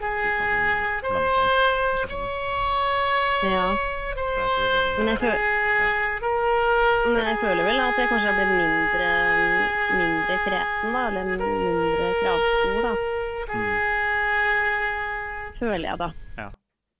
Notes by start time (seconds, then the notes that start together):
0.00 G#4
1.03 C5
2.09 C#5
4.15 C5
5.20 G#4
6.21 A#4
7.24 G#4
11.39 A#4
13.48 G#4